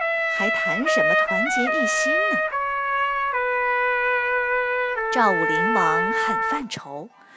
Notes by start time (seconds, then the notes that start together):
0.00 E5
0.84 D#5
1.27 E5
1.46 F#5
1.67 D#5
2.51 C#5
3.32 B4
4.96 A4